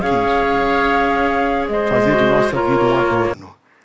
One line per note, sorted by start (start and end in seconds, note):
0.00 1.68 C#4
0.00 2.08 G#4
0.00 1.68 C#5
0.00 1.67 F5
1.68 2.51 G#3
1.68 2.54 C5
1.68 2.51 D#5
2.08 2.50 F#4
2.52 3.34 A#3
2.52 3.34 F4
2.52 3.34 A#4
2.52 3.34 C#5